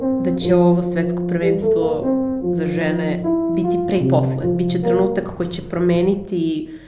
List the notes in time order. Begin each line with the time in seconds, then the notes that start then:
0.00 C4
0.44 F3
1.41 G3
1.61 A3
1.81 A#3
2.03 C4
2.42 F3
3.23 E4
3.64 F4
4.00 C3
4.42 F3
4.83 A#3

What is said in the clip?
da će ovo svetsko prvenstvo za žene biti pre i posle. Biće trenutak koji će promeniti